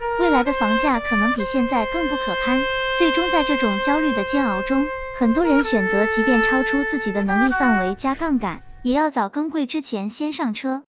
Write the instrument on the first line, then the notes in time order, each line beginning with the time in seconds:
oboe
0.00 A#4
0.45 C5
0.93 D5
1.37 C5
5.43 A#4
5.63 A4
7.27 G4
7.49 F#4